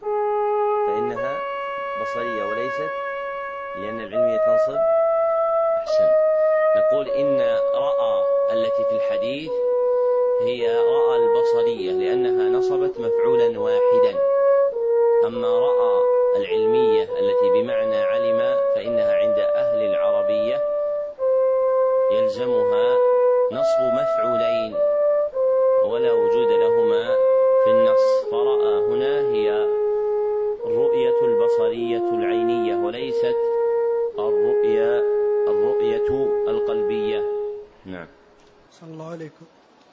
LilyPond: \new Staff \with { instrumentName = "horn" } { \time 4/4 \tempo 4 = 51 gis'4 cis''2~ cis''8 dis''8 | e''4 dis''4 cis''2 | b'4 ais'4 fis'4 ais'8 b'8 | cis''8 ais'8 b'4 a'8 b'8 cis''4 |
d''2 c''4 b'4 | e''4 d''8 c''8 ais'4 c''4 | gis'2 ais'4 f'4 | ais'4 gis'2. | }